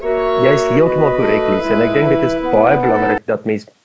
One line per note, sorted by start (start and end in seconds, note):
0.00 0.81 A#3
0.00 1.58 F#4
0.00 0.80 C#5
0.00 0.79 E5
0.79 1.19 B3
0.79 2.80 B4
0.79 1.59 D#5
1.19 1.59 A3
1.58 2.01 G#3
1.58 2.78 E4
1.58 2.39 E5
2.01 2.39 E3
2.39 3.18 B3
2.39 3.18 F#5
2.81 3.18 D#4
2.81 3.18 A4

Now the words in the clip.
Jy is heeltemal korrek Lise en ek dink dit is baie belangrik dat mens